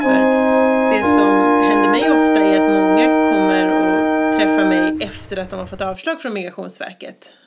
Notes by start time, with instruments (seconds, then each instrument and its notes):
0.00 tuba C4, trombone D#4, horn C5, trumpet G#5
1.00 tuba D4, trombone F4, horn A#4
2.00 trombone D#4, tuba D#4, trumpet G5